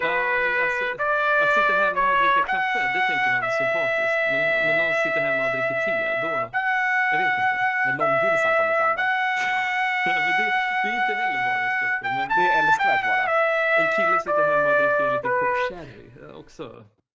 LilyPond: \new Staff \with { instrumentName = "trumpet" } { \time 4/4 \tempo 4 = 122 b'2 d''2 | cis''4 fis''2 e''4~ | e''1~ | e''4~ e''16 fis''2~ fis''8.~ |
fis''16 e''2 fis''4.~ fis''16~ | fis''1~ | fis''8 g''8 a''4 g''8 fis''8 e''4~ | e''4 d''2 b'4 | }